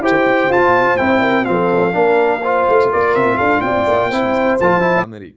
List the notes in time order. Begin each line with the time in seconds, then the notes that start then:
0.00 E4 G4 C5 G5
0.49 F4 A5
0.96 C4 E4 G5
1.21 A#4
1.44 F3 C4 A4 F5
1.92 A#3 D4 A#4
2.42 F4 C5
2.68 A3
2.90 A#3 A#4 D5
3.15 C4 E5
3.37 D4 A4 F5
3.61 C4 D5 G5
3.87 A#3
4.09 C4 E4 C5
4.60 F3 F4 A5
4.81 E4